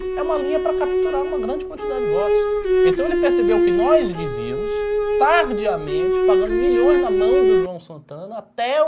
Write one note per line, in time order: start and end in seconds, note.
0.00 1.72 F#4
1.78 2.64 G#4
2.64 2.94 F#4
2.94 4.12 F4
4.14 5.87 G#4
5.87 6.46 F#4
6.47 7.06 F4
7.06 7.65 F#4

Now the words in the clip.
é uma linha para capturar uma grande quantidade de votos. Então ele percebeu que nós dizíamos, tardiamente, pagando milhões na mão do João Santana, até